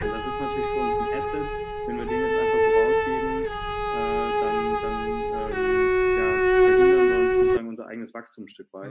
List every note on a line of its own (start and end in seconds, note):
0.01 2.08 G#4
2.08 3.45 A4
3.45 5.52 G#4
5.52 7.57 F#4